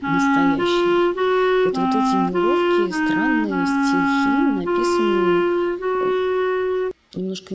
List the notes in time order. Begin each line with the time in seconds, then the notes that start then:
0.02 C#4
0.57 F4
1.14 F#4
1.72 C4
2.32 F4
2.88 D#4
3.47 C#4
4.63 F4
5.78 F#4